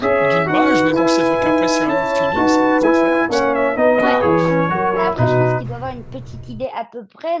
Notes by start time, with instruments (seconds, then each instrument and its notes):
0.00 tuba C#4, trombone G#4, horn C#5, trumpet E5
0.45 tuba D#4, trombone F#4, horn B4, trumpet F#5
0.91 tuba E4, trombone E4, trumpet G#5
1.42 tuba D#4
1.86 tuba C#4, horn C#5, trumpet A5
2.32 tuba D#4, trombone F#4, horn B4
2.81 tuba E4, trombone E4, trumpet G#5
3.29 tuba A#3, trombone C#4, horn C#5, trumpet F#5
3.54 trumpet E5
3.76 tuba B3, trombone D#4, horn B4, trumpet D#5
4.02 trombone F#4
4.21 tuba E3, trombone G#4, trumpet C#5
4.48 trombone C#4
4.68 tuba F#3, trombone F#4, horn A#4
4.95 trombone E4
5.16 tuba B2, trombone D#4, horn F#4, trumpet B4